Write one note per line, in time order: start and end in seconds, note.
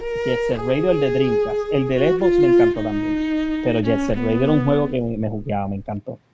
0.00 0.55 A#4
0.56 1.94 G#4
1.94 2.20 F#4
2.20 2.75 F4
2.75 3.83 D#4
3.83 4.11 C#4
4.15 4.97 B3